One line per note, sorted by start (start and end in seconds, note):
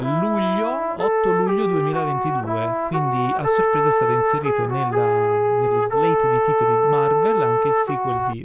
0.00 0.98 E4
0.98 1.47 A4
1.47 1.94 G4
1.94 2.43 F#4
2.46 2.92 E4
2.92 3.42 F#4
3.43 4.42 A4
4.44 4.68 G#4
4.69 4.92 F#4
4.92 5.90 G#4
5.90 7.86 A4
7.86 8.33 F#4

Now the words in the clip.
luglio, 8 luglio 2022, quindi a sorpresa è stato inserito nella, nello slate di titoli di Marvel anche il sequel di